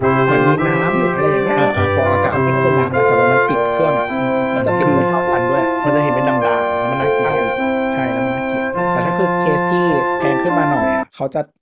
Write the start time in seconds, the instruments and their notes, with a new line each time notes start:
0.00 tuba C3, trombone E4, horn G4, trumpet C5
0.27 tuba D3, trombone F4
0.56 tuba E3, trombone G4, horn C5, trumpet E5
0.86 tuba F3
1.16 tuba G3, trumpet D5
1.46 trombone D4
1.74 tuba G2, trombone G4, horn B4
2.04 trombone F4
2.31 tuba C3, trombone E4, horn G4, trumpet C5
2.88 tuba A3, trombone F4, horn C5, trumpet F5
3.48 tuba A#3, horn D5, trumpet G5
4.07 tuba C4, trombone E4, horn C5
4.66 tuba F3, trombone F4, trumpet A5
5.26 tuba F4
5.53 tuba E4
5.82 tuba D4, horn D5
6.10 tuba C4
6.39 tuba A#3, trumpet G5
6.98 tuba A3, horn C5
7.30 tuba A#3
7.56 tuba C4, trombone E4
8.74 tuba F3, trombone F4, trumpet A5
9.91 tuba F4
10.19 tuba E4, trombone G4
10.48 tuba D4, trombone F4, horn F5
10.75 tuba C4, trombone E4, horn E5